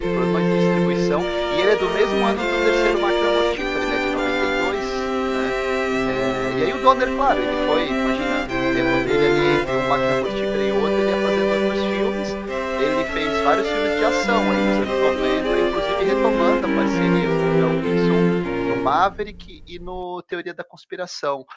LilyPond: <<
  \new Staff \with { instrumentName = "violin" } { \time 4/4 \tempo 4 = 101 c''2 d''4 dis''4 | f''4 d''4 g''4 f''4 | e''1~ | e''16 d''4 e''8 f''8 g''4 f''8.~ |
f''16 e''4 d''2~ d''8.~ | d''4 e''2 f''4~ | f''4 dis''4 d''4 c''4 | ais'2 a'4 ais'4 | }
  \new Staff \with { instrumentName = "violin" } { \time 4/4 a'2 ais'2 | c''4 ais'4 g'2~ | g'1~ | g'2~ g'16 c''8 b'8 a'8 b'16~ |
b'16 c''4 b'2~ b'8.~ | b'4 c''4 e''4 d''8 c''8 | b'4 c''8 g'8 gis'8 g'4 f'8 | e'8 f'8 g'4 f'2 | }
  \new Staff \with { instrumentName = "viola" } { \time 4/4 f'2. g'4 | f'2 d'2 | c'1~ | c'16 d'4 c'8 d'8 e'4 f'8.~ |
f'16 g'2.~ g'8.~ | g'2 a'2 | d'4 g'8 dis'8 f'8 g'8 c'4 | cis'4 c'2 cis'4 | }
  \new Staff \with { instrumentName = "cello" } { \time 4/4 f2 ais4 a8 g8 | a4 ais4 b2 | c'2 c4~ c16 c'8.~ | c'16 b4 c'4 c4 d8.~ |
d16 c4 g2~ g8.~ | g4 c'4 cis'4 d'4 | g4 c'4. ais8 gis4 | g8 f8 e4 f4 ais,4 | }
>>